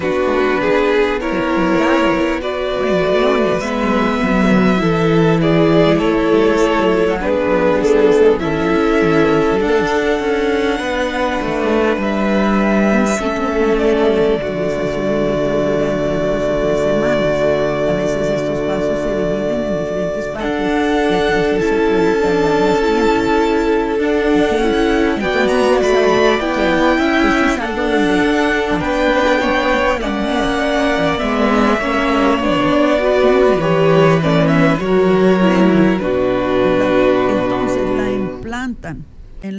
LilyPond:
<<
  \new Staff \with { instrumentName = "violin" } { \time 4/4 \tempo 4 = 50 b'4 cis''4 d''4 e''4~ | e''8 d''8 cis''4 b'8 a'8 e''4 | fis''2 e''4. d''8~ | d''1~ |
d''4 fis''4 a''2 | fis''4 g''16 ais''16 b''8 g''4 fis''4 | g''4 fis''4 e''4 d''4 | cis''8 d''16 e''16 cis''4 b'2 | }
  \new Staff \with { instrumentName = "violin" } { \time 4/4 fis'8 gis'8 ais'4 b'2 | a'8 gis'8 a'4 gis'4 a'4~ | a'4 b'2 a'4 | fis'1~ |
fis'4 a'2.~ | a'4 d''4. e''8 a'4 | b'8 cis''8 d''4. cis''4 b'8~ | b'4 ais'4 fis'2 | }
  \new Staff \with { instrumentName = "viola" } { \time 4/4 d'4 e'4 fis'4 b4 | e'2 d'4 e'4 | d'2. cis'4 | a1~ |
a4 d'4 e'8 d'8 e'4 | d'8 e'8 fis'4 e'4 d'4~ | d'4 cis'4 b8 cis'8 d'8 fis'8 | g'8 cis'8 fis'8 e'8 d'2 | }
  \new Staff \with { instrumentName = "cello" } { \time 4/4 b2~ b8 a8 gis8 fis8 | e4 a4 b4 cis'4 | d'8 cis'8 b8 a8 g4 a4 | d1~ |
d4 d'4 cis'2 | d'8 cis'8 b8 a8 b8 cis'8 d'4 | b4 ais4 gis8 ais8 b4 | e4 fis4 b,2 | }
>>